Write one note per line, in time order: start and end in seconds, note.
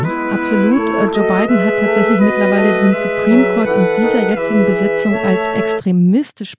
0.00 0.72 G#3
0.00 0.75 B3
0.00 1.14 E4
0.00 0.72 B4
0.72 1.47 A3
0.72 1.11 A3
0.72 1.08 C#5
1.11 1.47 F#4
1.11 1.46 A4
1.11 1.48 D#5
1.46 1.83 G#3
1.46 2.18 G#4
1.46 5.08 B4
1.46 2.20 E5
1.83 2.17 A3
2.17 2.53 B3
2.17 2.90 F#4
2.17 2.91 D#5
2.55 2.91 A3
2.91 3.28 G#3
2.91 3.63 G#4
2.91 3.63 E5
3.29 3.64 F#3
3.63 4.00 E3
3.63 4.36 A4
3.63 4.36 F#5
4.00 4.34 D#3
4.34 5.06 E3
4.34 5.08 G#4
4.34 5.80 E5
5.08 5.80 A3
5.08 5.80 A4
5.08 5.80 C#5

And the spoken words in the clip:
Ne? Absolut. Äh, Joe Biden hat tatsächlich mittlerweile den Supreme Court in dieser jetzigen Besitzung als extremistisch